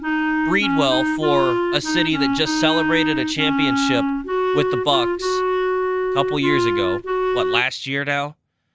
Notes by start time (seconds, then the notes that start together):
0.00 D#4
0.59 C#4
0.87 D#4
1.19 F4
1.81 D#4
2.10 C#4
2.42 D#4
3.34 C#4
4.24 F#4
4.89 F4
5.18 F#4
6.39 F4
7.04 F#4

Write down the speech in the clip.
breed well for a city that just celebrated a championship with the Bucks a couple years ago. What, last year now?